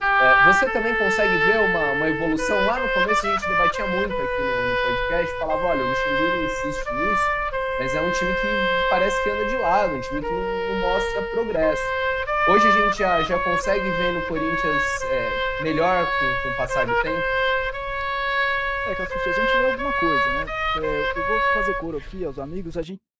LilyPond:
\new Staff \with { instrumentName = "oboe" } { \time 4/4 \tempo 4 = 88 g'4 a'2~ a'8 b'8 | c''8 d''16 e''16 d''8 c''8 b'2 | c''2 d''4 c''4~ | c''2. ais'4~ |
ais'4 c''4 d''4 dis''8 cis''8 | c''4 cis''4 c''4 cis''4~ | cis''8 c''16 ais'16 c''4 cis''2 | c''4 cis''4 dis''8 c''8 cis''4 | }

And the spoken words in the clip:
É, você também consegue ver uma, uma evolução? Lá no começo a gente debatia muito aqui no, no podcast, falava: olha, o Luxemburgo insiste nisso, mas é um time que parece que anda de lado, um time que não, não mostra progresso. Hoje a gente já, já consegue ver no Corinthians é, melhor com, com o passar do tempo? É, Cassu, se a gente vê alguma coisa, né? É, eu vou fazer coro aqui aos amigos. A gente